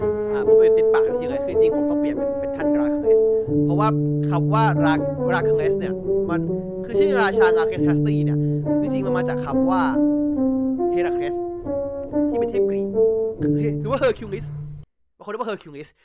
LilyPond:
\new Staff \with { instrumentName = "tuba" } { \time 4/4 \tempo 4 = 139 gis4 a4. b8 cis'8 a8 | d'4 cis'4 d'4 a4 | d2. d'8 cis'8 | b8 a8 g8 fis8 g8 e8 fis4 |
g4 a4 d2 | d'8 c'8 b4 c'4 d'4 | c'4 f'2 cis'4 | d'8 ais8 g4 a4 d4 | }